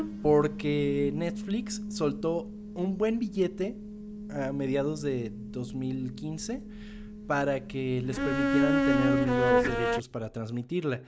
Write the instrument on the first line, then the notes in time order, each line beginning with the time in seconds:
cello
0.00 G#3
8.16 C#4
9.27 B3
9.66 A#3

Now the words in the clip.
porque Netflix soltó un buen billete a mediados de 2015 para que les permitieran tener los derechos para transmitirla.